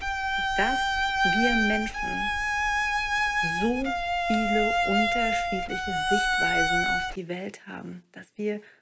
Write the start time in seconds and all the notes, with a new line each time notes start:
0.00 G5
1.94 G#5
3.84 F5
5.68 F#5